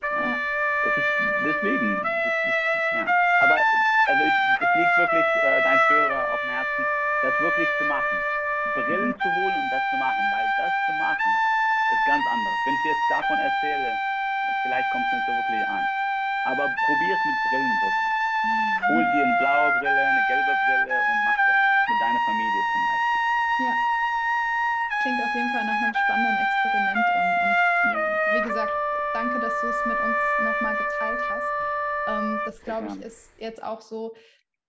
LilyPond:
\new Staff \with { instrumentName = "trumpet" } { \time 4/4 \tempo 4 = 59 d''2 e''4 f''8 a''8 | g''8 f''8 e''4 d''2~ | d''4 g''2 a''4 | ais''4 g''2.~ |
g''8 a''2 f''4 g''8~ | g''8 gis''8 g''8 ais''2~ ais''8~ | ais''8 gis''4 g''4 f''4 dis''8 | d''1 | }